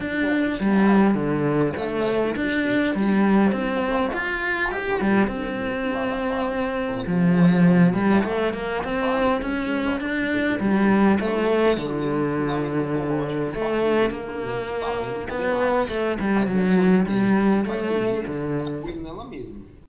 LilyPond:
\new Staff \with { instrumentName = "cello" } { \time 4/4 \tempo 4 = 102 d'4 g4 d4 a4 | d'4 g4 c'4 f'4 | g'8 g8 c'2. | f4. g8 a8 ais8 c'4 |
cis'4 d'4 g4 a4 | d2. a4 | ais2 b4 a8 g8 | fis4 g4 a4 d4 | }